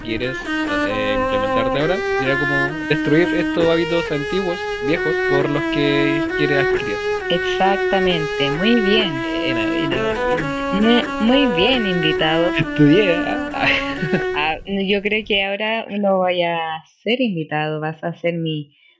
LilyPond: \new Staff \with { instrumentName = "cello" } { \time 4/4 \tempo 4 = 133 dis'8 f'8 dis'8 d'8 c'2 | g'4 f'4 dis'2 | ais'4 gis'2 fis'4 | e'2 fis'4 gis'4 |
fis'2 gis'4 fis'4 | e'2 a8 b8 cis'4 | d'8 cis'8 b4 fis'4 e'4 | d'2 cis'4 fis'4 | }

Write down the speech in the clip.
quieres eh, implementarte ahora. Sería como destruir estos hábitos antiguos, viejos, por los que quieres adquirir. Exactamente, muy bien. Buena, buena, buena. Muy, muy bien, invitado. Estudié. ¿ah? Ah, yo creo que ahora no vaya a ser invitado, vas a ser mi